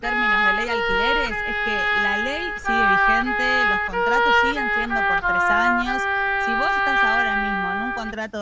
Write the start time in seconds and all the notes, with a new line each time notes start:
0.02 G#4
0.67 A#4
1.29 G#4
2.64 G4
3.24 G#4
3.92 A#4
4.54 G#4
4.89 G4
5.21 F4
5.84 G4